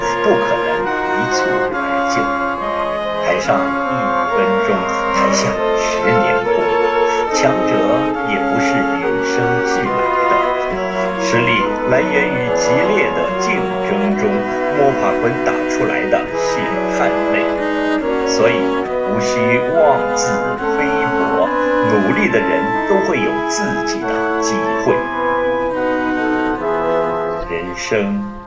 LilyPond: <<
  \new Staff \with { instrumentName = "clarinet" } { \time 4/4 \tempo 4 = 70 cis''4 fis''4 f''4 dis''4 | f''2 dis''4 f''8 cis''8~ | cis''8 dis''4 f''4 fis''4 dis''8~ | dis''8 cis''4 b'4 cis''4.~ |
cis''8 b'2.~ b'8~ | b'4 cis''4 dis''4 f''4 | fis''4 gis''4 a''4 gis''4 | fis''8 gis''16 a''16 gis''4 fis''4 e''4 | }
  \new Staff \with { instrumentName = "saxophone" } { \time 4/4 ais'4. c''8 cis''4. c''8 | cis''2~ cis''8 c''4 ais'8~ | ais'8 gis'2 fis'4.~ | fis'4 e'8 dis'4 gis'4 fis'8~ |
fis'2. gis'4~ | gis'4 fis'2 gis'4 | a'4 b'4 a'4 gis'4 | cis''4 b'4. a'8 gis'4 | }
  \new Staff \with { instrumentName = "cello" } { \time 4/4 f'4 fis'4 gis'2~ | gis'4 ais'4. f'4.~ | f'8 dis'4 cis'2 b8~ | b8 ais4 b2 ais8~ |
ais8 dis'2~ dis'8 e'4~ | e'8 dis'8 cis'4 b2 | cis'4 d'4 e'2~ | e'2 dis'4 b4 | }
  \new Staff \with { instrumentName = "bassoon" } { \time 4/4 ais4 dis'4 cis'4 gis4 | cis'8 c'8 ais8 gis8 g8 a4 ais8~ | ais8 c'4 cis'4 ais4 b8~ | b8 fis4 gis8 fis8 e4 fis8~ |
fis8 b,2~ b,8 e8 fis8 | gis4 ais4 b4 gis4 | a4 b4 cis'8 dis'8 e'4 | a4 b4 b,4 e4 | }
>>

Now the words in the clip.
不可能。一蹴而就，台上一分钟，台下十年功。强者也不是与生俱来的，实力来源于激烈的竞争中摸爬滚打出来的血汗泪。所以无需妄自菲薄，努力的人都会有自己的机会。人生